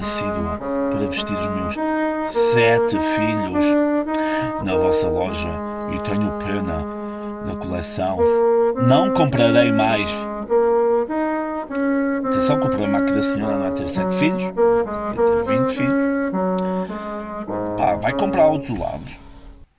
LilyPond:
\new Staff \with { instrumentName = "bassoon" } { \time 4/4 \tempo 4 = 103 gis4 cis4 gis4 dis'4 | ais4 dis'4 d'4 dis'4 | dis4 gis2.~ | gis2 ais4 c'4 |
cis'4 gis4 ais4 dis'4 | cis'4 c'4 cis'4 cis4 | fis4 ais8 gis8 ais8 c'8 cis'4 | fis4 gis4 gis,4 cis4 | }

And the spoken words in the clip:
assídua para vestir os meus sete filhos na vossa loja e tenho pena da coleção. Não comprarei mais. Atenção que o problema aqui da senhora não é ter sete filhos, podia ter vinte filhos. Pá, vai comprar ao outro lado.